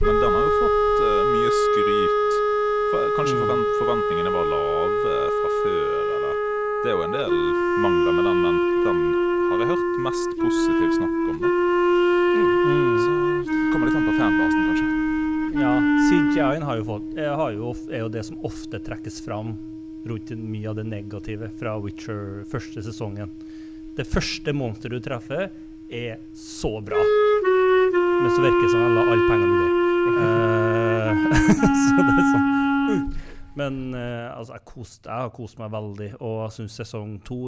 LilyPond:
\new Staff \with { instrumentName = "clarinet" } { \time 4/4 \tempo 4 = 58 gis'1~ | gis'2. f'4~ | f'2 e'4 f'4~ | f'4 dis'2 d'4 |
dis'1~ | dis'1~ | dis'2 gis'8 fis'8 f'4~ | f'2 dis'8 cis'4. | }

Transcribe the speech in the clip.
Men den har jo fått eh, mye skryt. For, kanskje Mm. forvent, forventningene var lave fra før, eller Det er jo en del mangler med den, men den har jeg hørt mest positiv snakk om, da. Mm. Så det kommer litt an på fanbasen, kanskje. Ja, CGI-en har jo fått, er, har jo, er jo det som ofte trekkes fram rundt mye av det negative fra Witcher første sesongen. Det første monsteret du treffer, er så bra. Men så virker det som han la alle pengene i det. uh, så det er sånn mm. Men uh, altså, jeg, kost, jeg har kost meg veldig, og jeg syns sesong to